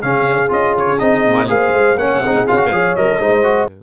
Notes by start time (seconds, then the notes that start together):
0.00 C#3 C#4 G#4 F5
0.48 C#4 F4 D#5
0.78 C#5
0.98 C4 D#4 D#5
1.47 A#3 G#4 C5 F5
1.73 G#3
1.96 A#3 C#4 C#5 F#5
2.22 C4 D#4 G#4
2.47 C#4 F4 F5
2.56 F#4
2.71 F3 G#4 C#5
2.95 F#3 A#4 D#5
3.19 G#3 D#4 C5
3.43 F#4